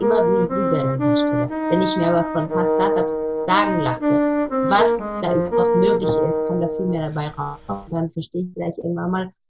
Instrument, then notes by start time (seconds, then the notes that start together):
bassoon
0.00 A#3
0.48 C4
0.98 D4
1.48 D#4
2.48 D#3
3.49 D#4
4.00 D4
4.49 C4
4.76 A#3
4.98 G#3
5.25 F3
5.50 A#3
6.00 D#3